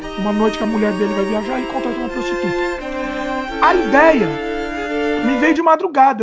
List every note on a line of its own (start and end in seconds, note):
0.00 1.41 D#4
0.00 2.09 G4
0.00 0.69 D#5
0.00 2.09 A#5
0.69 1.39 C#5
1.42 2.09 E4
1.42 3.49 C5
2.09 2.78 F4
2.09 2.79 A5
2.78 3.48 C4
2.78 3.48 D4
2.78 4.19 G5
3.48 4.18 C#4
3.48 4.87 E4
3.48 4.71 A4
4.19 5.57 D4
4.19 5.57 F5
4.75 4.89 G#4
4.87 5.57 D4
4.87 5.24 A4
5.24 5.57 B4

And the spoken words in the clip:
Uma noite que a mulher dele vai viajar, ele contrata uma prostituta. A ideia me veio de madrugada.